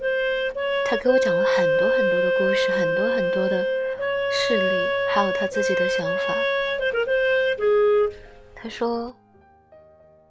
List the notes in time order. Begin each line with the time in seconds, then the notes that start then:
0.00 C5
0.55 C#5
1.04 C5
3.98 C#5
5.52 C5
6.03 C#5
6.79 C5
6.93 A#4
7.06 C5
7.58 G#4